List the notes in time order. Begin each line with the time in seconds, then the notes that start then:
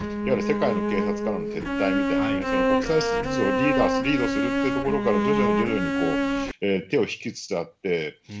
0.00 G#3
1.65 C#4
2.42 C4
2.85 A#3
3.24 C4
4.04 C#4
4.86 G#3
5.66 C#4